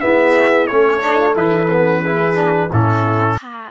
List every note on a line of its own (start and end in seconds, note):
0.00 0.68 B3
0.00 0.70 E4
0.00 0.70 G#4
0.00 0.66 E5
0.66 1.35 A3
0.66 1.01 C#4
0.66 2.01 A4
0.66 1.34 C#5
1.01 1.35 D4
1.35 2.70 E3
1.35 1.69 E4
1.35 2.71 B4
1.70 2.04 B3
2.01 2.35 E4
2.01 2.68 G#4
2.35 2.68 D4
2.69 3.38 A2
2.69 3.38 C#4
2.69 3.37 E4
2.69 3.38 A4